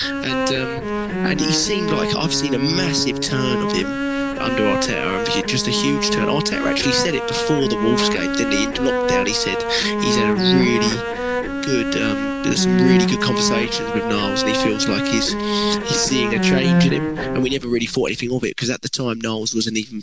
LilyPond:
\new Staff \with { instrumentName = "cello" } { \time 4/4 \tempo 4 = 110 cis'8 c'8 ais8 gis8 fis8 dis8 gis4 | cis2 gis4 cis'4 | c'4 ais4 gis2 | cis'8 b8 ais4 gis4 cis'4 |
b4 ais4 gis4 fis8 gis8 | ais8 b8 cis'2 fis4 | gis4 ais4 c'4 cis'4 | gis4 ais8 gis8 fis8 f8 dis8 c8 | }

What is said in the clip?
And um and he seemed like I've seen a massive turn of him under Arteta and just a huge turn. Arteta actually said it before the Wolves game didn't he? In lockdown he said he's had a really good. Um, there's some really good conversations with Niles, and he feels like he's he's seeing a change in him. And we never really thought anything of it because at the time Niles wasn't even